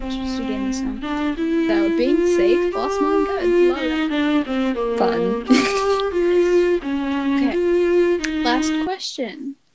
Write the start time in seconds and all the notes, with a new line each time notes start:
0.00 C4
1.01 D4
1.37 E4
2.05 F4
2.72 G4
3.40 F4
3.75 D#4
4.09 D4
4.45 C4
4.74 A#3
5.46 G4
6.11 F4
6.82 C#4
7.52 F4
8.19 D#4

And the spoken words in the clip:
She gave me some. So being safe while smelling good. Love it. Fun. Okay. Last question.